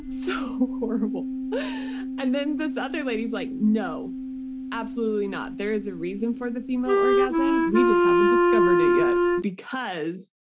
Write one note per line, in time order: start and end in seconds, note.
0.00 6.85 C4
6.85 7.28 G4
7.29 7.71 E4
7.71 9.42 F4